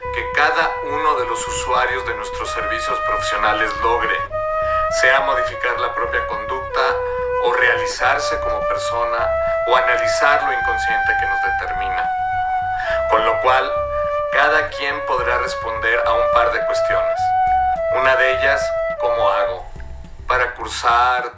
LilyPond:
\new Staff \with { instrumentName = "flute" } { \time 4/4 \tempo 4 = 98 b'1 | dis''2 cis''4 dis''4 | e''8 dis''8 cis''2 b'4~ | b'4 d''2 e''4~ |
e''4 g''2 fis''4~ | fis''4 e''4 d''2 | cis''2 d''4 e''4 | fis''4 e''2 d''4 | }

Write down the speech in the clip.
que cada uno de los usuarios de nuestros servicios profesionales logre, sea modificar la propia conducta o realizarse como persona o analizar lo inconsciente que nos determina. Con lo cual, cada quien podrá responder a un par de cuestiones. Una de ellas, ¿cómo hago? Para cursar